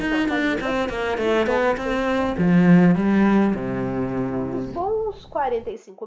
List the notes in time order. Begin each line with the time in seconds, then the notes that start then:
0.00 D#4
0.28 D4
0.60 C4
0.89 A#3
1.17 A3
1.46 B3
1.76 C4
2.37 F3
2.95 G3
3.55 C3